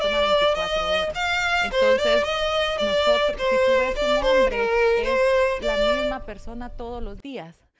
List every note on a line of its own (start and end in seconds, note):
0.00 0.54 D5
0.54 1.10 D#5
1.14 1.70 F5
1.71 1.98 C5
1.98 2.23 D5
2.23 2.77 D#5
2.77 3.33 D5
3.38 3.94 C5
3.96 4.22 D5
4.22 4.50 C5
4.50 5.03 A#4
5.03 5.59 C5
5.62 6.18 D5